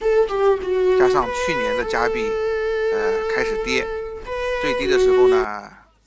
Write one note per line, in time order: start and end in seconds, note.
0.01 0.28 A4
0.28 0.58 G4
0.62 1.22 F#4
1.22 1.81 B4
1.81 4.23 A4
4.25 4.83 B4
4.83 5.43 F#4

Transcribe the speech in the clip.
加上去年的加币呃开始跌，最低的时候呢